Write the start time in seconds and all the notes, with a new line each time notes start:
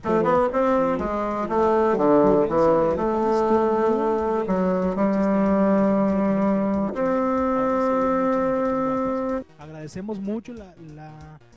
0.04 A3
0.23 B3
0.53 C4
0.98 G#3
1.48 A3
1.97 D3
2.48 E3
2.96 A3
4.47 F#3
4.95 G3
6.94 C4